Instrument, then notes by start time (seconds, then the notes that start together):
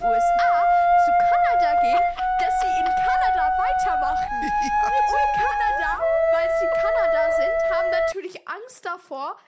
flute
0.00 F5
2.12 F#5
4.25 G#5
5.99 E5